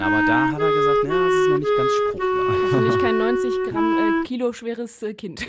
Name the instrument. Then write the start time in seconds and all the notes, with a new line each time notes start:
clarinet
0.00 D#4
0.56 G#4
1.06 F#4
1.60 G#4
2.17 F#4
3.72 E4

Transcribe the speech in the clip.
Aber da hat er gesagt, naja, das ist noch nicht ganz spruchwürdig. Hoffentlich kein 90 Gramm äh, Kilo schweres äh, Kind.